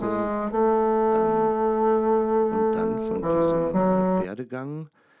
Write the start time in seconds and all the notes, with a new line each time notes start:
0.00 G#3
0.51 A3
3.21 E3
3.72 F#3